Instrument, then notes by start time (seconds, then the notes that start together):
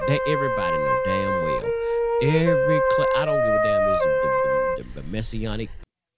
flute
0.00 C5
1.61 A#4
2.44 C5
3.24 D#5
3.99 C5